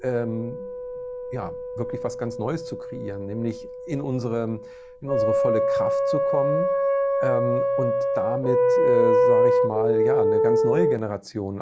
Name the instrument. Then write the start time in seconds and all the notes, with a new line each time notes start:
horn
0.00 B4
5.06 C#5
8.43 B4
9.72 A4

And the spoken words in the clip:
ähm, ja wirklich was ganz Neues zu kreieren, nämlich in unsere, in unsere volle Kraft zu kommen ähm, und damit, äh, sage ich mal, ja, eine ganz neue Generation